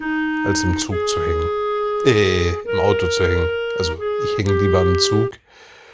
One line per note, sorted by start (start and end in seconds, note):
0.00 0.87 D#4
0.88 2.64 G#4
2.64 3.97 A#4
3.97 4.41 G#4
4.44 5.31 G4